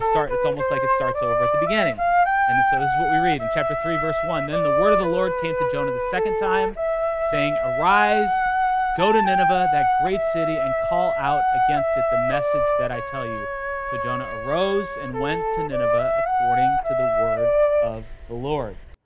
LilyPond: \new Staff \with { instrumentName = "flute" } { \time 4/4 \tempo 4 = 107 a'8 b'8 c''4 d''4 e''8 f''8 | g''4 fis''4 e''2 | d''4 b'2 a'4 | e''2 fis''2 |
a''8 g''8 fis''4 e''2 | fis''4 e''4 d''4 cis''4~ | cis''2. a'4 | d''8 e''8 fis''4 e''4 d''4 | }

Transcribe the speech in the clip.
to start. It's almost like it starts over at the beginning. And so this is what we read in chapter 3, verse 1. Then the word of the Lord came to Jonah the second time, saying, Arise, go to Nineveh, that great city, and call out against it the message that I tell you. So Jonah arose and went to Nineveh according to the word of the Lord.